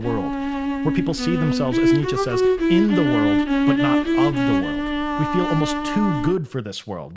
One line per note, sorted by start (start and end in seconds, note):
0.03 1.17 C#4
1.17 1.72 B3
1.72 2.00 E4
2.03 2.15 F#4
2.15 2.29 G4
2.29 2.58 F#4
2.59 2.87 E4
2.89 3.46 D4
3.46 3.75 C#4
3.75 4.04 D4
4.05 4.33 E4
4.33 4.62 C#4
4.62 6.35 D4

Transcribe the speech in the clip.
world, where people see themselves, as Nietzsche says, in the world, but not of the world? We feel almost too good for this world.